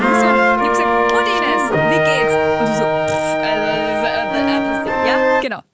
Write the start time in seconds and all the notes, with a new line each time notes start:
0.00 A3 F4 C5 F5
0.57 A#3 A#4 D5
1.71 D#3 D#4 D#5
2.29 G5
3.73 D#4
4.28 C#4
4.86 C4 C5 A5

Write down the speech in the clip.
Ja. So, und ich hab gesagt, und Ines, wie geht's? Und du so, pff, also, Ja? Genau.